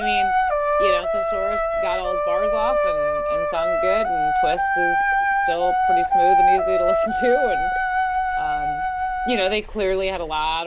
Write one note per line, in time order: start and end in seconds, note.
0.00 0.50 F#5
0.50 1.00 D5
1.02 2.02 E5
2.03 3.54 D5
3.54 4.04 E5
4.04 4.54 F#5
4.55 5.56 G5
5.57 6.07 F#5
6.09 6.58 G5
6.58 7.07 E5
7.07 9.59 F#5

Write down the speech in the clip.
mean, you know, The Saurus got all his bars off and and sounded good, and Twist is still pretty smooth and easy to listen to, and um, you know, they clearly had a lot